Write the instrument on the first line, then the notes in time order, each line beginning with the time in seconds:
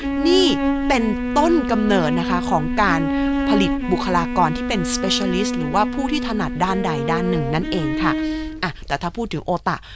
viola
0.00 C#4
0.97 B3
2.85 C#4
3.80 B3
6.68 A#3
7.62 D#4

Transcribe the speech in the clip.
นี่เป็นต้นกำเนิดนะคะของการ ผลิตบุคลากรที่เป็น specialist หรือว่าผู้ที่ถนัดด้านใดด้านหนึ่งนั่นเองค่ะ อะแต่ถ้าพูดถึงโอตะ